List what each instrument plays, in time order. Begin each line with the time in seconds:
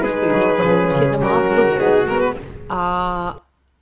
0.00 double bass G#3, trumpet G#4, violin B4
0.06 horn D#4
0.33 double bass F#3
0.58 double bass F3, horn C#4
0.91 double bass C#3
1.20 double bass F#3, trumpet F#4, violin A#4
1.48 double bass G#3
1.77 double bass B3, horn D#4, violin G#4
2.06 double bass G#3, horn B3, violin A#4
2.20 violin B4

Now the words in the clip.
ustojíš a pak ti stačí jedna malá blbost a